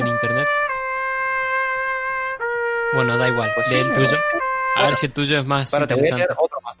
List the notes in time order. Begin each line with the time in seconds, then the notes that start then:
0.00 D5
0.68 C5
2.40 A#4
3.41 D#5
3.72 D5
4.39 C5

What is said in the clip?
en internet. Bueno, da igual. Pues sí, el tuyo. A ver si el tuyo es más Para, te voy a leer otro más.